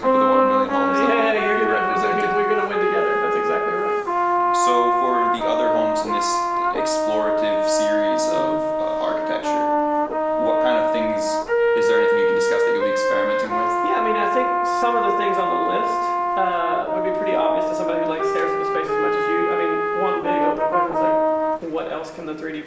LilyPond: \new Staff \with { instrumentName = "trombone" } { \time 4/4 \tempo 4 = 89 c'4 cis'4 fis'2 | gis'2 f'2 | dis'4 f'4 dis'2~ | dis'2 d'4 dis'4~ |
dis'4 ais'2 c''4 | f'1~ | f'4 dis'2 g'4 | gis'2 d'8 dis'16 f'16 dis'4 | }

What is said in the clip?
people that want a million homes, Yeah, they'll you're gonna, we're going to win together. That's exactly right. So for the other homes in this explorative series of uh, architecture, what kind of things, is there anything you can discuss that you'll be experimenting with? Yeah, I mean, I think some of the things on the list uh, would be pretty obvious to somebody who like stares at the space as much as you. I mean, one big open question is like, what else can the 3D